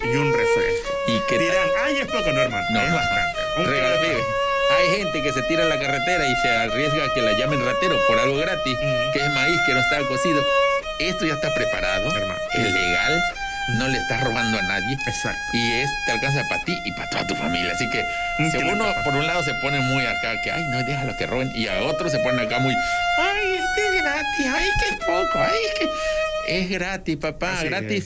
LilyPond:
\new Staff \with { instrumentName = "violin" } { \time 4/4 \tempo 4 = 72 ais'4 cis''4. dis''8 f''4 | dis''4 cis''4 dis''4 f''4 | dis''4 cis''4 dis''4 f''4 | cis''4 dis''2 f''4 |
g''2 gis''2 | f''1~ | f''2 dis''4 f''4 | fis''4 gis''4 e''8. dis''4~ dis''16 | }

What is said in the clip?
y un refresco. ¿Y qué tal? Dirán, ay, es poco, no, hermano. es no, no. bastante. Un de vive. Hay gente que se tira en la carretera y se arriesga a que la llamen ratero por algo gratis, que es maíz que no estaba cocido. Esto ya está preparado, Hermano. es legal, no le estás robando a nadie. Exacto. Y es, te alcanza para ti y para toda tu familia. Así que Un si uno por un lado se pone muy acá, que ay, no, déjalo que roben, y a otro se pone acá muy, ay, este es gratis, ay, que es poco, ay, es que es gratis, papá, Así gratis,